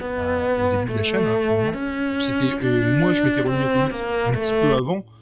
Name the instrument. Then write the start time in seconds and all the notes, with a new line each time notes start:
cello
0.00 B3
0.87 A3
1.73 C#4
2.62 D4
3.46 C4
3.90 A#3
4.34 A3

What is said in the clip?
à- au début de la chaîne hein, finalement. C'était euh, moi je m'étais remis aux comics un petit peu avant,